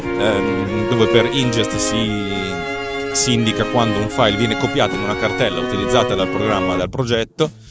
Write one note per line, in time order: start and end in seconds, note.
0.00 0.68 A#2
0.00 0.67 C#4
0.00 0.69 F4
0.00 0.65 A#4
0.65 1.37 A#3
0.65 1.36 F4
0.65 1.71 A#4
0.65 1.33 C#5
1.36 2.06 C4
1.36 2.05 D#4
1.36 2.06 D#5
1.73 4.79 G#4
2.06 3.42 C#4
2.06 3.43 C#4
2.06 3.38 F5
3.38 4.10 C4
3.38 4.11 D#4
3.38 4.06 D#5
4.10 4.78 C#4
4.10 5.47 C#4
4.10 4.78 F5
4.78 5.46 A#3
4.78 6.81 F#4
4.78 5.46 F#5
5.46 6.12 B3
5.46 6.16 B3
5.46 6.15 D#5
6.12 6.80 A#3
6.12 6.81 C#4
6.18 6.81 C#5